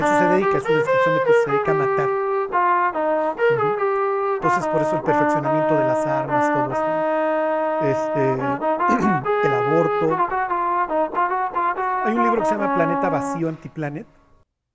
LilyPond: \new Staff \with { instrumentName = "trombone" } { \time 4/4 \tempo 4 = 143 d'4 g'8 ais'8 c''4 ais'8 gis'8 | g'2 f'4 dis'4 | ais'8 gis'8 g'4. f'8 dis'4 | d'4 dis'2 d'4 |
dis'1 | cis'8 dis'8 f'8 fis'8 gis'2 | fis'16 f'16 fis'8 f'4 dis'8 f'8 fis'8 f'8 | fis'4 f'8 dis'8 cis'2 | }